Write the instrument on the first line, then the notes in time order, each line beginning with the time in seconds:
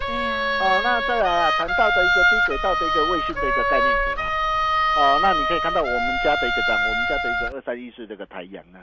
oboe
0.00 C#5
1.23 D#5
1.67 F5
2.49 D#5
3.35 C#5
4.17 D#5
5.83 F5